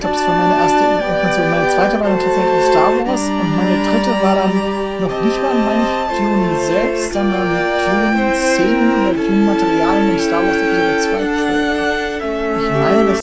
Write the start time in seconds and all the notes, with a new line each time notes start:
0.00 D4 F#4 D5 A5
0.99 B3 G4 G5
2.03 A3 F#4 C5 A5
3.04 G3 D4 D5 A#5
4.04 G4
5.08 C4 D#5 A5
6.08 A3 F4 C5
7.11 A#3 D5 G5
8.11 C4 E4 C5
8.62 A#4
9.15 C#4 A4 A5
10.18 G5
11.17 D4 F#5
12.19 A3 C#4 E5
12.73 G4